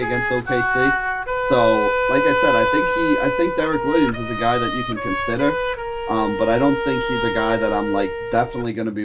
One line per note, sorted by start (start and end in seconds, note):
0.00 0.41 G#4
0.46 1.26 F#4
1.26 3.71 B4
3.71 4.12 A#4
4.13 4.95 D#5
4.95 5.36 C#5
5.38 5.76 B4
5.76 8.64 A#4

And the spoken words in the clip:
against OKC. So, like I said, I think he, I think Derrick Williams is a guy that you can consider, um, but I don't think he's a guy that I'm like definitely going to be